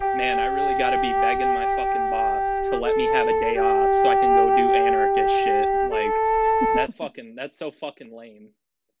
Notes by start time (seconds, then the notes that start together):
0.00 G4
2.83 A4
3.54 G4
5.91 A4